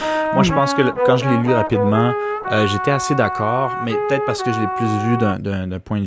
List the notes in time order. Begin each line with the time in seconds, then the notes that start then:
0.00 D#4
0.49 C#4
0.95 B3
1.20 C#4
1.47 D#4
1.71 B3
1.93 G#4
2.44 F#4
3.89 G#4
4.38 F#4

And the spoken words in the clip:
Moi, je Mm. pense que quand je l'ai lu rapidement, euh, j'étais assez d'accord, mais peut-être parce que je l'ai plus vu d'un point de